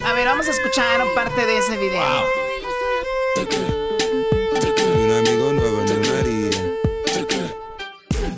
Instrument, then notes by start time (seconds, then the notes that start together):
violin
0.00 B4
0.44 C5
1.28 B4
1.73 C5
2.63 B4
3.03 C5
3.44 A4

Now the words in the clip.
A ver, vamos a escuchar parte de ese video. Un amigo nuevo en una haría.